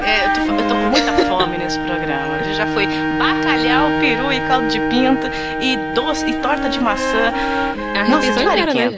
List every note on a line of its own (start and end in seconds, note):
0.00 0.92 D#4
0.00 0.47 D#4
0.00 0.45 G4
0.00 0.45 G5
0.45 0.93 G#3
0.45 0.90 C5
0.45 1.38 F5
0.92 1.38 A#3
0.92 1.38 D4
0.92 6.83 A#4
1.39 5.93 D#3
1.39 8.66 D#4
1.39 6.83 G5
5.95 6.41 D#4
6.41 6.86 C#4
6.83 7.30 C4
6.83 7.30 C5
6.83 7.29 G#5
7.29 7.74 C#4
7.29 7.76 A#4
7.29 7.74 G5
7.74 8.65 G#3
7.74 8.66 C5
7.74 8.66 G#5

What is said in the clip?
É, eu tô, eu tô com muita fome nesse programa. Já foi bacalhau, peru e caldo de pinto e doce e torta de maçã. É a Nossa, refeição que inteira, né?